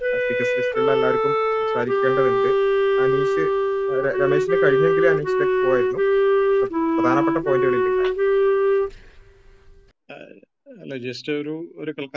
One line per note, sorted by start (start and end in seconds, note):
0.00 0.73 B4
0.73 1.85 A4
1.87 4.09 G4
4.09 4.46 F#4
4.46 5.20 G4
5.22 5.94 F#4
5.94 6.68 G4
6.69 7.42 E4
7.42 8.14 F#4
8.14 8.89 G4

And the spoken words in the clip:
സ്പീക്കേഴ്സ് ലിസ്റ്റിലുള്ള എല്ലാവർക്കും സംസാരിക്കേണ്ടതുണ്ട്. അനീഷ് രമേശിന് കഴിഞ്ഞെങ്കിൽ അനീഷിലേക്ക് പോകായിരുന്നു പ്രധാനപ്പെട്ട പോയിന്റുകളില്ല അല്ല ജസ്റ്റ് ഒരു ഒരു